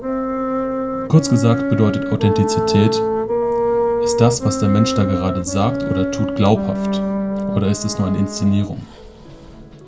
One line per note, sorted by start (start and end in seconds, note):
0.00 1.09 C4
1.11 2.18 C#4
2.18 3.27 A3
3.27 4.36 A#3
4.39 5.45 C4
5.45 6.53 C#4
6.53 7.61 G3
7.61 8.70 G#3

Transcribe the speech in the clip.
Kurz gesagt bedeutet Authentizität, ist das, was der Mensch da gerade sagt oder tut, glaubhaft? Oder ist es nur eine Inszenierung?